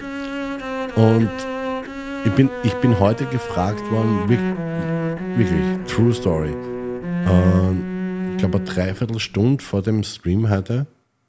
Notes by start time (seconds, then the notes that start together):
0.00 C#4
0.60 C4
0.89 A#3
1.22 C4
1.86 C#4
2.42 B3
3.07 A#3
3.68 G#3
4.29 F#3
4.55 E3
5.19 F#3
5.80 B2
7.01 F3
7.65 F#3